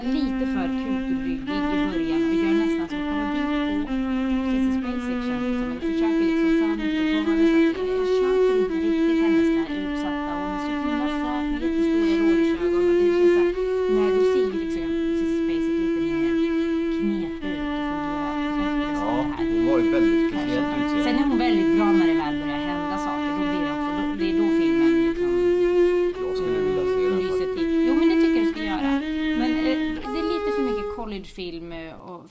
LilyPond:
\new Staff \with { instrumentName = "viola" } { \time 4/4 \tempo 4 = 62 c'4. d'8 e'4 d'4 | c'4 b4 e'4 dis'8 e'8 | fis'4 e'4 d'2 | e'4 f'4 fis'4 e'4~ |
e'2 d'2 | e'4 d'4 e'4 d'4~ | d'4 e'4 f'4 fis'4~ | fis'8 e'4 dis'16 cis'16 dis'4 gis'4 | }